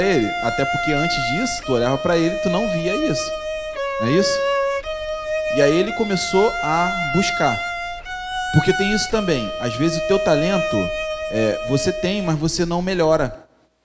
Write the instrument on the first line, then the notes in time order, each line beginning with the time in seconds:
violin
0.00 F5
1.62 D#5
3.75 C#5
4.83 D#5
5.86 F5
8.05 F#5
9.13 D#5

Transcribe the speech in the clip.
ele? Até porque antes disso, tu olhava para ele e tu não via isso. Não é isso? E aí ele começou a buscar. Porque tem isso também. Às vezes o teu talento é, você tem, mas você não melhora.